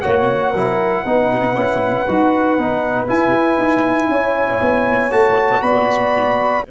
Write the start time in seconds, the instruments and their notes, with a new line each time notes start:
0.00 tuba A#3, trombone F#4, horn C#5, trumpet F#5
0.50 tuba F#3, trombone E4, horn A#4
1.04 tuba B3, trombone D#4, horn B4
1.56 tuba C#4, trombone E4
2.07 tuba D#4, trombone F#4
2.57 tuba B3, trombone D#4
3.07 trombone E4, tuba E4, trumpet G#5
3.57 tuba D#4
4.08 tuba C#4, horn C#5
4.61 tuba B3
5.10 tuba A3, trombone F#4, trumpet A5
5.61 tuba B3, horn D5, trumpet B5